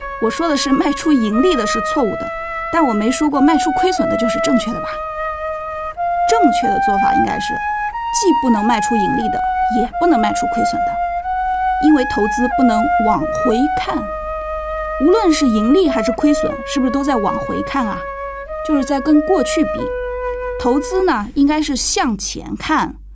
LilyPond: \new Staff \with { instrumentName = "flute" } { \time 4/4 \tempo 4 = 91 cis''2 dis''4 e''4~ | e''4 fis''4 e''4 dis''4~ | dis''4 f''4 g''4 gis''4 | ais''4 gis''4 fis''4 f''4~ |
f''4 fis''4 gis''4 f''4 | dis''8 fis''8 dis''2. | e''8 dis''8 cis''2. | dis''8 cis''8 dis''4 b'2 | }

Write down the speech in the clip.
我说的是卖出盈利的是错误的，但我没说过卖出亏损的就是正确的吧？正确的做法应该是。既不能卖出盈利的，也不能卖出亏损的，因为投资不能往回看。无论是盈利还是亏损，是不是都在往回看啊？就是在跟过去比。投资呢，应该是向前看，